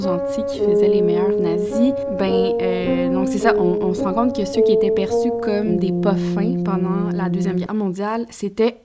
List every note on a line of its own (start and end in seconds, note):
0.01 0.57 C#4
0.57 1.70 G#3
1.70 2.26 C#4
2.27 2.84 A#3
2.85 3.39 C4
3.39 3.96 G#3
3.98 4.54 C#4
4.54 5.09 A3
5.09 5.65 A#3
5.65 7.63 F3